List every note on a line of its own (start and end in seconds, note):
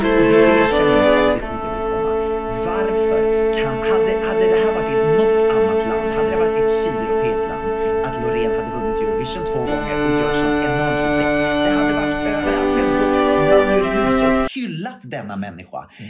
0.00 0.69 A3
0.00 0.69 E4
0.00 1.03 A4
0.00 0.71 C5
0.69 1.38 B3
0.69 1.39 D4
0.69 1.38 D5
1.03 1.37 G#4
1.38 9.68 A3
1.38 9.65 C#4
1.38 12.43 A4
1.38 9.66 E5
9.65 12.42 D3
9.65 13.79 D4
9.65 13.11 F#5
12.42 13.78 B3
12.42 14.48 G4
13.12 13.81 D5
13.78 14.47 C4
13.78 14.48 C4
13.78 14.48 E5